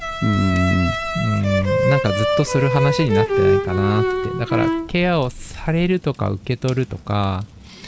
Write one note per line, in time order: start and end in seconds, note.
0.00 1.43 E5
1.43 1.63 D5
1.64 2.04 C5
2.04 2.45 D5
2.46 3.08 B4
3.08 3.28 A4
3.28 3.67 G4
3.67 4.48 F#4
4.48 4.89 E4